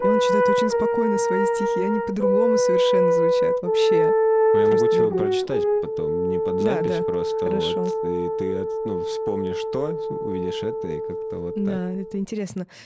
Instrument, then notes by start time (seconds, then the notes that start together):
horn
0.00 B4
0.70 A#4
2.19 B4
3.64 A4
5.11 F#4
5.50 G#4
5.84 A4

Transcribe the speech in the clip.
И он читает очень спокойно свои стихи, они по-другому совершенно звучат вообще. Ну, я могу тебе прочитать потом, не под запись да, да. просто. Хорошо. Вот, и ты ну, вспомнишь что, увидишь это, и как-то вот Да, так. это интересно.